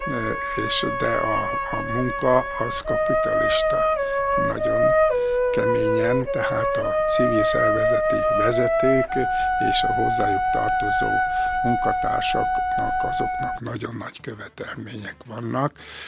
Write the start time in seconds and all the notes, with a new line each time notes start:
0.00 C#5
2.84 D#5
3.96 C#5
4.56 D#5
5.10 B4
6.25 C#5
6.81 D#5
8.49 E5
9.07 F#5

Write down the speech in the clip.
és de a, a munka az kapitalista. Nagyon keményen, tehát a civil szervezeti vezetők és a hozzájuk tartozó munkatársaknak, azoknak nagyon nagy követelmények vannak,